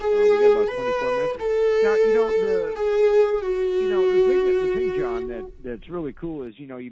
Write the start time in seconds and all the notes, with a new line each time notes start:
0.00 G#4
0.67 B4
1.39 A4
2.75 G#4
3.42 F#4